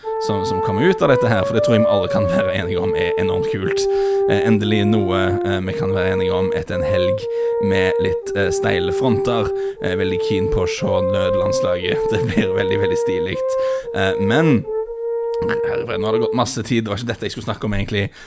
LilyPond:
\new Staff \with { instrumentName = "horn" } { \time 4/4 \tempo 4 = 117 a'2 b'8 cis''8 d''4 | cis''4 a'2 g'4~ | g'4 f'2 ais'4~ | ais'4 c''4 ais'2 |
g'2. a'4~ | a'4 c''2 a'4 | ais'2 c''4 ais'4~ | ais'8 a'8 ais'2 a'4 | }